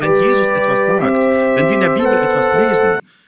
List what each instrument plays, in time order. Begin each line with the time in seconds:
0.00 tuba G3, trombone G4, horn B4, trumpet D5
1.00 tuba C4, horn C5, trumpet E5
1.98 tuba B3, trombone A4, trumpet F#5
2.52 tuba A3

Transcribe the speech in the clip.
Wenn Jesus etwas sagt, wenn wir in der Bibel etwas lesen,